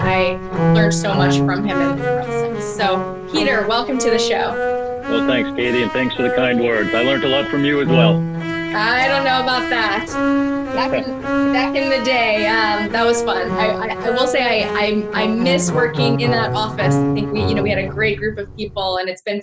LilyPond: \new Staff \with { instrumentName = "double bass" } { \time 4/4 \tempo 4 = 107 fis4 e4 cis4 cis'8 b8 | ais8 gis8 fis4 gis4 ais4 | b4 cis'4 dis'4 b4 | e'2 e4 e'4 |
dis'4 e'4 cis'4 c'4 | cis'4 dis'4 e'4 ais4 | fis4 b4 gis4 fis8 f8 | dis8 cis8 b,4 cis4 fis,4 | }